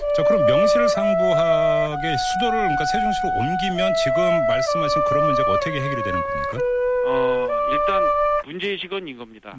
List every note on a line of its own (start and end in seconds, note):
0.00 0.94 D5
0.94 1.87 E5
1.89 3.74 F#5
3.74 4.66 E5
4.66 5.60 D5
5.60 6.53 C#5
6.56 7.47 B4
7.47 8.41 D5